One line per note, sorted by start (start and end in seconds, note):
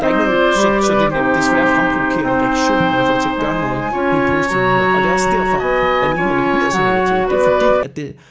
0.00 0.54 C4
0.00 0.28 D#4
0.00 0.82 C5
0.00 0.26 D#5
0.26 0.56 F4
0.26 1.10 D5
0.54 1.10 G3
0.54 1.11 G4
0.82 1.10 B4
1.10 2.21 C3
1.10 3.91 D#4
1.10 2.23 G4
1.10 2.22 C5
2.21 3.34 C4
2.21 3.92 C5
2.21 3.35 G5
3.36 3.92 G#3
3.36 4.48 G#5
3.91 4.49 C#4
3.91 4.47 F4
3.91 5.58 C#5
4.48 5.60 F#3
4.48 6.15 F#4
4.48 5.59 A#5
5.58 6.16 B3
5.58 6.14 D#5
5.58 6.71 G#5
6.15 6.72 C#4
6.15 6.71 F4
6.15 7.27 C#5
6.71 7.28 F#3
6.71 7.83 F#4
6.71 7.27 F#5
7.27 7.83 B3
7.27 7.83 B4
7.27 7.83 D5